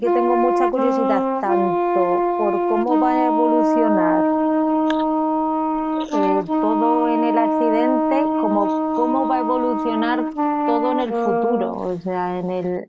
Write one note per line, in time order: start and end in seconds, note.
0.00 0.71 F4
0.72 1.43 C4
1.44 2.85 F4
2.85 6.06 D#4
6.07 6.43 D4
6.44 10.33 D#4
10.33 11.05 D4
11.05 11.77 A#3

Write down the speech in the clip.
que tengo mucha curiosidad tanto por cómo va a evolucionar eh, todo en el accidente como cómo va a evolucionar todo en el futuro, o sea, en el,